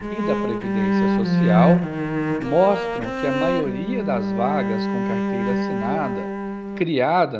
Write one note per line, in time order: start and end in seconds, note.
0.00 0.61 G#3
0.63 1.23 G3
1.23 1.82 F3
1.82 2.41 D#3
2.41 3.02 A#3
3.04 3.63 C4
3.63 6.82 G3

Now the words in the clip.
e da Previdência Social mostram que a maioria das vagas com carteira assinada criada